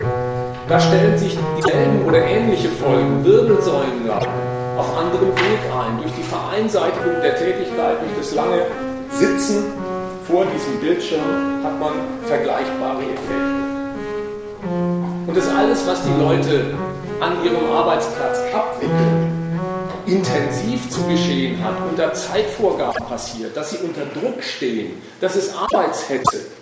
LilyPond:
\new Staff \with { instrumentName = "double bass" } { \time 4/4 \tempo 4 = 86 b,4 e4 dis8 cis8 b,4 | cis4 fis4 b,2~ | b,2 b4 ais8 gis8 | ais8 c'8 cis'4 fis4 gis4 |
cis'4 c'8 ais8 c'4 cis'4 | gis4 f4 cis'4 cis4 | fis8 gis8 ais4 b4 e4 | fis4 b,4 f4 fis4 | }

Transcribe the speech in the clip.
da stellen sich dieselben oder ähnliche Folgen, Wirbelsäulenlagen, auf anderem Weg ein, durch die Vereinseitigung der Tätigkeit, durch das lange Sitzen vor diesem Bildschirm hat man vergleichbare Effekte. Und das alles, was die Leute an ihrem Arbeitsplatz abwickeln, intensiv zu geschehen hat, unter Zeitvorgaben passiert, dass sie unter Druck stehen, dass es Arbeitshetze